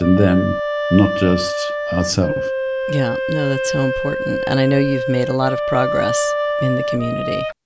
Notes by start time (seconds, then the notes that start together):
0.00 D5
2.19 C5
5.40 D5
6.98 D#5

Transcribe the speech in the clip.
in them, not just ourselves. Yeah, no, that's so important. And I know you've made a lot of progress in the community.